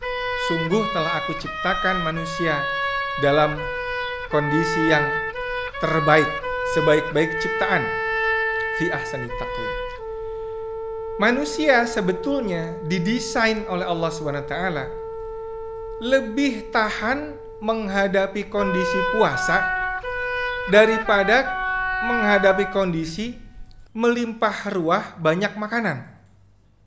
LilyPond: \new Staff \with { instrumentName = "oboe" } { \time 4/4 \tempo 4 = 84 b'4 cis''4 dis''4 cis''4~ | cis''4 b'4 a'4. b'8 | cis''4 b'4 a'2~ | a'4 b'4 a'2~ |
a'1~ | a'1~ | a'2 b'4 fis'4 | b'4 a'8 g'8 fis'2 | }